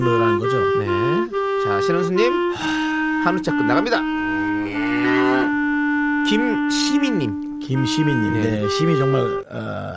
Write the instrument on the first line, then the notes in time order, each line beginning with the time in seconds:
clarinet
0.00 F4
0.41 G4
0.84 F4
1.30 G4
2.12 F4
2.58 D#4
3.44 D4
3.87 D#4
4.70 D4
7.70 D#4
8.59 G4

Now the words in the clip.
넣으라는 거죠. 네. 자, 신은수님, 한우차 끝나갑니다. 김시민님, 김시민님, 네. 네, 심이 정말 어,